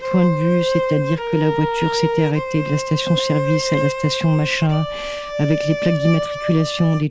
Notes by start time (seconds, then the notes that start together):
0.00 C5
1.17 A#4
2.33 C5
4.70 D5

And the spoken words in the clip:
point de vue, c'est-à-dire que la voiture s'était arrêtée de la station-service à la station machin, avec les plaques d'immatriculation, des